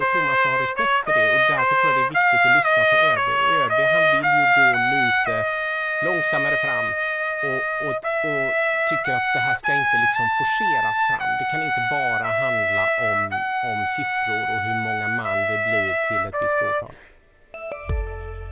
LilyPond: \new Staff \with { instrumentName = "trumpet" } { \time 4/4 \tempo 4 = 114 c''4. cis''8 dis''4 c''4 | f''4 dis''4 cis''4 dis''4 | f''4 fis''4 dis''2~ | dis''2.~ dis''16 e''8.~ |
e''4~ e''16 fis''4 gis''4 a''8.~ | a''4~ a''16 fis''2 e''8.~ | e''4~ e''16 fis''2~ fis''8.~ | fis''4 e''2 d''4 | }